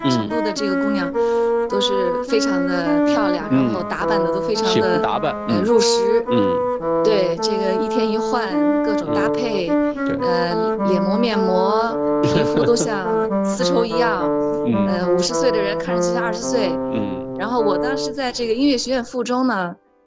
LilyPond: \new Staff \with { instrumentName = "bassoon" } { \time 4/4 \tempo 4 = 106 e'8 dis'8 cis'4 ais4 b4 | cis'4 d'4 gis4 e4 | a4 gis4 ais4 b4 | e4 a2 d'4 |
d4 d'8 cis'8 b8 a8 g4 | a4 d2 a8 g8 | f8 e8 d4 g8 f8 e4 | f4 c2 d4 | }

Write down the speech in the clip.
成都的这个姑娘都是非常的漂亮，然后打扮的都非常的打扮，呃，入时，嗯。对这个一天一换，各种搭配，对，呃，脸膜、面膜，皮肤都像 丝绸一样，嗯，呃，五十岁的人看上去像二十岁，嗯，然后我当时在这个音乐学院附中呢，